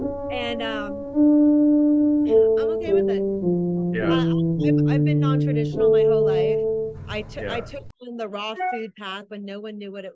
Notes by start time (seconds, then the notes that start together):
0.00 C#4
1.13 D4
2.27 A3
2.86 G3
3.41 F3
4.01 E3
4.57 D3
5.75 A3